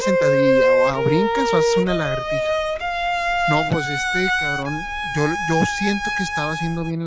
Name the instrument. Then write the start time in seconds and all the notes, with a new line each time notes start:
violin
0.00 C5
0.94 A#4
1.86 D#5
2.79 F5
3.71 F#5
4.65 G#5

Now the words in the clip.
sentadilla o ah, brincas o haces una lagartija. No, pues este cabrón, yo, yo siento que estaba haciendo bien